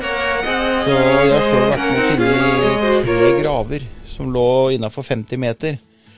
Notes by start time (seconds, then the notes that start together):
0.00 A#3 A#4 C#5 F#5
0.42 C4 G#4 D#5
0.86 C#4 F5
1.07 C#5
1.28 G#3 C5 D#5
1.73 A#3 C#4 A#4 F#5
1.95 C4 D#4
2.17 C#4 F4 G#4 F5
2.32 F#4
2.38 G#4 C#5
2.59 G#3 D#5
2.81 F#4 C5
3.04 A#3 F4 A#4 C#5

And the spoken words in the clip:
Så og Jeg har sjøl vært med å finne tre graver som lå innafor 50 meter.